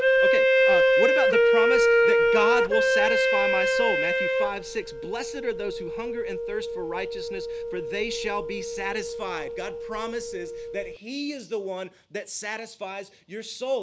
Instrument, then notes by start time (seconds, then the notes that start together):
clarinet
0.00 C5
1.31 A#4
2.70 C5
4.49 A#4